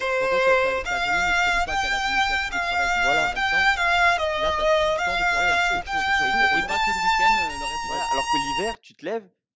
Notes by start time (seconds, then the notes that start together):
0.00 C5
0.85 F5
1.67 G5
2.51 F5
3.35 G5
3.77 F5
4.18 D#5
4.98 F5
5.86 G5
6.68 A5
7.49 A#5